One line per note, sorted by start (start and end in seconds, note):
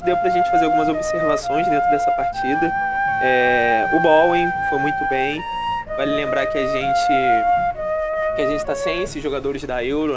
0.00 0.93 F5
0.93 1.40 D#5
1.41 2.32 F5
2.32 5.36 G5
5.37 5.84 A#5
5.86 6.79 D#5
6.80 7.73 F5
7.74 8.64 D#5
8.64 9.11 C#5